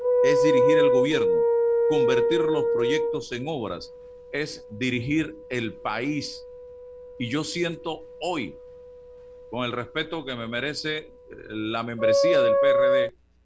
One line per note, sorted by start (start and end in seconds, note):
0.00 1.09 B4
1.10 3.27 A#4
3.27 11.98 B4
11.98 13.07 C#5